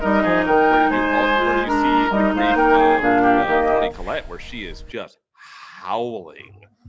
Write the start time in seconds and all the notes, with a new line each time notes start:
0.00 G3 D#4 A#4 D#5
0.22 F3 G#4
0.45 D#3 A#4 G5
0.90 G#3 C5 G#5
1.36 F4
1.65 D4 A#4 A#5
2.10 G3 D#4 D#5
2.35 G#3 C5 F5
2.54 A#3 A#4 G5
2.78 G#4
2.99 A#2 D4 F5
3.22 G4
3.47 D#3 A#3 D#5